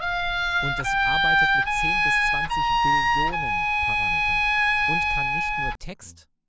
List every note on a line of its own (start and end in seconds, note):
0.00 0.82 F5
0.84 1.65 G5
1.65 2.47 G#5
2.49 3.31 A#5
3.32 5.75 G#5